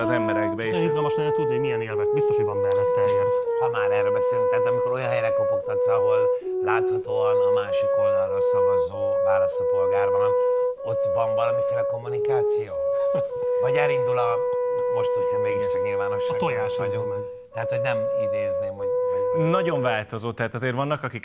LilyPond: \new Staff \with { instrumentName = "horn" } { \time 4/4 \tempo 4 = 96 e'4 a'2 gis'4 | b'4. ais'8 b'2 | cis''4 b'4~ b'16 fis'4 b'8.~ | b'16 cis''4 b'4 cis''4 b'8.~ |
b'4~ b'16 cis''2 gis'8.~ | gis'16 cis''4 b'2~ b'8.~ | b'1 | cis''2 b'2 | }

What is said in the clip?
az emberekbe, és izgalmas lenne tudni, milyen érvek. Biztos, hogy van mellette érv. Ha már erről beszélünk, tehát amikor olyan helyre kopogtatsz, ahol láthatóan a másik oldalra szavazó választópolgár van, ott van valamiféle kommunikáció? Vagy elindul a, most ugye mégiscsak nyilvánosság A tojás indul meg. Tehát, hogy nem idézném, hogy... Vagy, vagy Nagyon változó, tehát azért vannak, akik